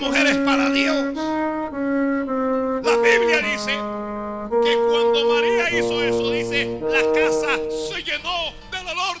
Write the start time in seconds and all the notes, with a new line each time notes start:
0.00 C#4
1.14 D#4
1.71 C#4
2.26 C4
2.83 A#3
3.40 G#3
4.50 A#3
5.69 A#2
6.79 D#3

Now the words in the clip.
mujer es para Dios. La Biblia dice que cuando María hizo eso, dice, la casa se llenó del olor